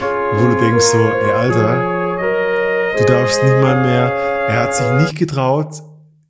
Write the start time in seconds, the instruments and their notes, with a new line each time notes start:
0.00 tuba C#4, trombone F4, horn G#4, trumpet C#5
0.36 tuba C4
0.72 tuba A#3, horn A#4
1.10 horn C5
1.47 tuba F3, trombone G#4, horn C#5
2.16 tuba F#3, trombone A#4, trumpet D#5
2.92 tuba G#3, trombone G#4, horn C5
3.65 tuba C#4, horn C#5, trumpet F5
4.78 tuba B3